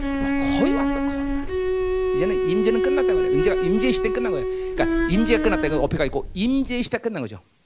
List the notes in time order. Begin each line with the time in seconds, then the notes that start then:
0.00 C#4
1.48 F#4
4.76 E4
5.13 D#4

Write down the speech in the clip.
뭐 거의 왔어, 거의 왔어. 이제는 임재는 끝났단 말이야. 임재가 임재 시대 끝난 거야. 그러니까 임재가 끝났다 이건 어폐가 있고 임재 시대 끝난 거죠.